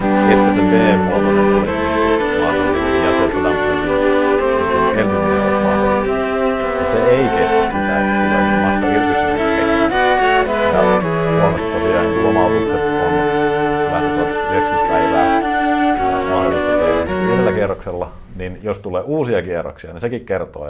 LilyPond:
<<
  \new Staff \with { instrumentName = "flute" } { \time 4/4 \tempo 4 = 109 g'4 a'4 b'4 c''4 | b'4 a'2 b'4 | c''4 d''2 e''4~ | e''4 fis''4 g''2 |
fis''4 e''4 fis''4 e''8 d''8 | cis''8 d''8 cis''2 fis''4~ | fis''2 a''4. g''8 | fis''4. e''8 d''4 cis''4 | }
  \new Staff \with { instrumentName = "violin" } { \time 4/4 d'2 g'4 a'4~ | a'8 g'4. fis'4 g'4~ | g'8 fis'8 g'2.~ | g'4 a'4 b'2 |
a'2 d''8 cis''8 b'8 a'8 | gis'4 a'2.~ | a'1~ | a'4 fis'4. gis'8 ais'4 | }
  \new Staff \with { instrumentName = "cello" } { \time 4/4 b4 d'2 e'4 | d'4 e'4 d'2 | c'4 b2 c'4~ | c'2 d'2~ |
d'4 e'4 fis'4 b4 | e'2. d'4~ | d'2. e'4 | d'4 cis'4 d'8 e'8 fis'4 | }
  \new Staff \with { instrumentName = "cello" } { \time 4/4 g4 fis4 g4 a4 | b4 c'4 d'4 b4 | a4 g2 c'4 | b4 a4 g2 |
d'4 cis'4 b8 a8 gis8 fis8 | e4 a4 a,4 d4~ | d2 d'4 cis'4 | d'4 ais4 b4 fis4 | }
>>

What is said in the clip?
että se V-muotoinen olisi niin kuin mahdollinen ja se 100 prosentin niin kuin elpyminen olisi mahdollinen. Ja se ei kestä sitä, että tulee niin kuin massa irtisanomisia ei. siihen. Ei. Ja Suomessa tosiaan kun lomautukset on lähtökohtaisesti 90 päivää ää, mahdollista tehdä niin kuin yhdellä kierroksella, niin jos tulee uusia kierroksia, niin sekin kertoo